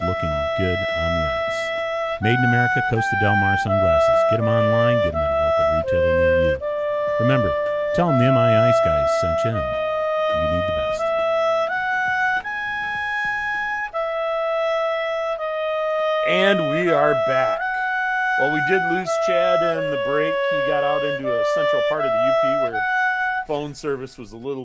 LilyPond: \new Staff \with { instrumentName = "clarinet" } { \time 4/4 \tempo 4 = 82 e''2. fis''4 | g''4 e''4 d''4 e''4 | c''4 d''2 e''4~ | e''4 dis''2 e''4 |
fis''4 gis''2 e''4~ | e''4 dis''2 e''4 | fis''2 e''4 cis''4~ | cis''4 d''4 e''4 fis''4 | }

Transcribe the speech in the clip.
looking good on the ice. Made in America Costa Del Mar sunglasses. Get them online, get them at a local retailer near you. Remember, tell them the MI Ice guys sent you and you need the best. And we are back. Well, we did lose Chad in the break. He got out into a central part of the UP where phone service was a little